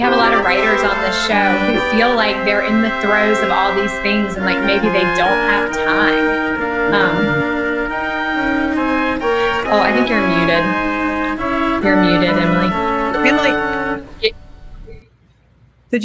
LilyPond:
<<
  \new Staff \with { instrumentName = "oboe" } { \time 4/4 \tempo 4 = 137 c''8 d''8 e''4 f''4 g''4~ | g''4 e''2.~ | e''2 f''8 g''8 gis''4~ | gis''4 g''2 f''4~ |
f''2 g''2 | gis''4 g''4 gis''2~ | gis''2 e''4 fis''4 | e''2 fis''2 | }
  \new Staff \with { instrumentName = "trumpet" } { \time 4/4 g'4 c''2 b'4 | d''4 c''2.~ | c''2 ais'4 c''4 | ais'1~ |
ais'1 | c''4 cis''4 dis''4 cis''4 | c''2 cis''4 a'4 | b'4 a'2. | }
  \new Staff \with { instrumentName = "cello" } { \time 4/4 e'8 f'8 g'4 a'4 d'4 | g'1~ | g'2 f'2 | d'4 dis'2 d'4~ |
d'2 dis'2~ | dis'4 ais'4 gis'8 fis'8 e'4 | dis'2 e'4 d'4~ | d'4 cis'4 d'4 cis'4 | }
  \new Staff \with { instrumentName = "bassoon" } { \time 4/4 c4 c'8 b8 a4 g4 | b4 c'2.~ | c'2 cis'4 f4 | ais4 dis2 ais4~ |
ais2 dis'4 cis'4 | c'4 ais4 c'4 cis'4 | gis2 cis'4 d'4 | g4 a4 d2 | }
>>